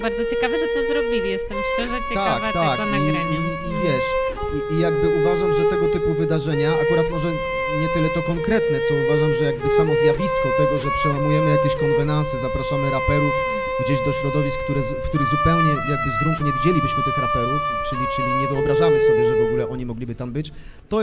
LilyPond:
\new Staff \with { instrumentName = "viola" } { \time 4/4 \tempo 4 = 97 ais'2~ ais'8 c''8 cis''4~ | cis''2 c''4 gis'4~ | gis'2~ gis'8 ais'4 c''8~ | c''4. ais'2 gis'8 |
ais'8 c''4 cis''8 c''4 ais'8 c''8~ | c''1~ | c''8 d''4 e''4 d''4.~ | d''4 cis''4 a'2 | }